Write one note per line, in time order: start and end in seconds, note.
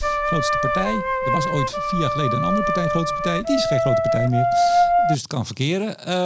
0.01 0.84 D5
0.84 1.69 C5
1.71 3.43 D5
3.43 4.29 E5
4.30 5.15 F5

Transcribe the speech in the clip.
grootste partij. Er was ooit vier jaar geleden een andere partij, grootste partij. Die is geen grote partij meer. Dus het kan verkeren.